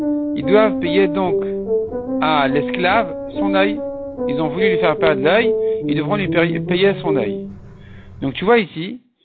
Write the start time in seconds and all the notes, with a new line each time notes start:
0.00 D4
0.42 C4
0.84 D4
1.26 G3
1.66 A3
1.91 B3
2.07 C4
2.48 B3
2.90 C#4
3.35 D4
3.75 C#4
4.17 B3
4.56 A3
4.97 G3
5.41 A3
5.80 D3
6.24 E3
6.66 F#3
7.03 G3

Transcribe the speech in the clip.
Ils doivent payer donc à l'esclave son œil. Ils ont voulu lui faire perdre l'œil. Ils devront lui payer son œil. Donc tu vois ici,